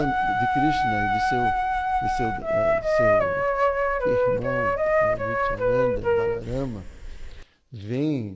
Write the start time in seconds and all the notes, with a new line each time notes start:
0.00 F#5
2.41 E5
2.82 D#5
3.19 C#5
3.99 B4
4.43 C#5
4.76 D#5
5.18 C#5
5.58 B4
6.03 A#4